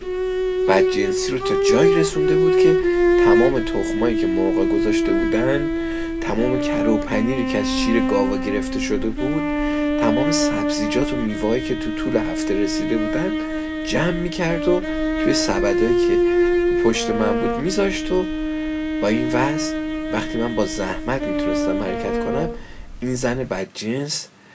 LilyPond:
\new Staff \with { instrumentName = "viola" } { \time 4/4 \tempo 4 = 85 fis'2 g'4 fis'4 | f'4 e'2.~ | e'4 d'4 c'2~ | c'4 d'2. |
dis'1~ | dis'8 d'8 dis'4 f'2 | ais4 dis'2.~ | dis'2 d'4 ais4 | }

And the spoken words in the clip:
بدجنسی رو تا جایی رسونده بود که تمام تخمایی که مرغا گذاشته بودن تمام کره و پنیری که از شیر گاوا گرفته شده بود تمام سبزیجات و میوهایی که تو طول هفته رسیده بودن جمع می‌کرد و توی سبدایی که پشت من بود میذاشت و با این وضع وقتی من با زحمت می‌تونستم حرکت کنم این زن بدجنس